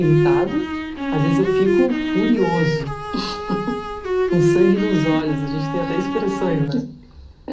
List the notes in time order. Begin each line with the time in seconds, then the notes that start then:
0.01 F4
0.46 D#4
0.97 C#4
1.44 F#4
1.65 F4
1.89 D#4
2.36 A#4
2.86 G#4
4.04 F#4
4.28 F4
4.76 D#4
5.24 C#4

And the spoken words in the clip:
irritado, às vezes eu fico furioso, com sangue nos olhos. A gente tem até expressões, né?